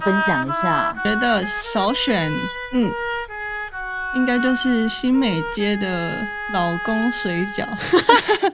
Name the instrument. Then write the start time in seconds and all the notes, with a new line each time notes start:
oboe
0.00 D#4
0.47 E4
0.95 F#4
1.40 G#4
1.64 A#4
1.87 B4
2.81 A#4
3.28 G#4
3.71 F#4
5.13 A#4
5.58 G#4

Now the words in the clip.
分享一下。觉得首选，嗯，应该就是新美街的老公水饺。